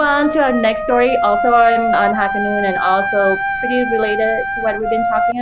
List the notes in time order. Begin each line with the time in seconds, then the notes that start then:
0.00 D#5
1.05 F5
2.12 G5
4.82 F5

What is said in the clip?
on to our next story, also on on HackerNoon and also pretty related to what we've been talking